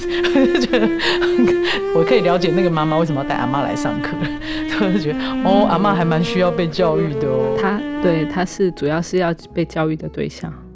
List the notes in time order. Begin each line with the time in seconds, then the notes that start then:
0.00 F4
0.68 E4
1.04 F4
1.70 G4
2.38 F4
2.72 D#4
3.07 D4
4.40 D#4
5.08 C4
5.72 A#3
6.77 A3
6.92 G3
7.10 A3
7.77 D4